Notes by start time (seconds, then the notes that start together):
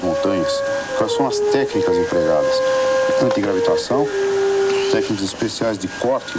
0.00 C#5
0.88 C5
1.07 A#4
1.27 G#4
1.71 A#4
2.09 C5
3.44 A#4
3.89 G#4
4.09 G4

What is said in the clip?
montanhas? Quais são as técnicas empregadas? Antigravitação, técnicas especiais de corte